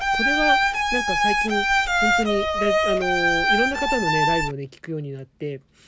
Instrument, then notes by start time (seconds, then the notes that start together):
violin
0.00 G5
0.73 G#5
1.49 G5
1.86 F5
2.25 D#5
3.00 G5
3.74 A5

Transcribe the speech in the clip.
これは、なんか最近、本当に、あの、いろんな方のね、ライブをね、聞くようになって、